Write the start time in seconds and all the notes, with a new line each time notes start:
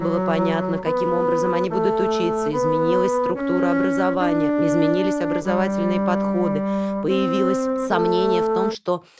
0.00 F#3
0.83 B3
1.70 A3
2.51 B3
3.33 C#4
4.18 D4
5.44 G3
7.06 C4
7.89 A3